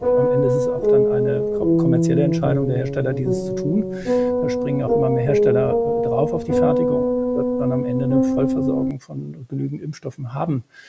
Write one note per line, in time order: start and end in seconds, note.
0.01 0.80 B3
0.80 1.61 G#3
1.61 2.43 E3
2.44 3.24 C#3
3.24 4.05 F#3
4.05 4.86 B3
4.88 5.27 A#3
5.27 5.67 G#3
5.67 6.48 A#3
6.48 8.10 B3
8.10 8.91 C4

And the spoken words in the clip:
am Ende ist es auch dann eine kommerzielle Entscheidung der Hersteller, dieses zu tun. Da springen auch immer mehr Hersteller äh, drauf auf die Fertigung. Da wird man am Ende eine Vollversorgung von genügend Impfstoffen haben.